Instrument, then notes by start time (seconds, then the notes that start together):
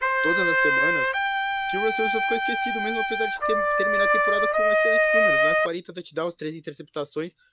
trumpet
0.01 C5
1.13 G5
3.41 D5
4.53 D#5